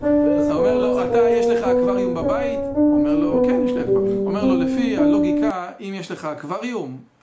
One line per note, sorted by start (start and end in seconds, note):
0.02 0.57 D4
0.57 1.10 B3
1.10 1.64 A#3
1.64 2.19 B3
2.21 2.74 C#4
2.74 3.30 D4
3.32 3.86 B3
3.86 4.41 G3
4.41 4.96 C4
4.96 5.50 D4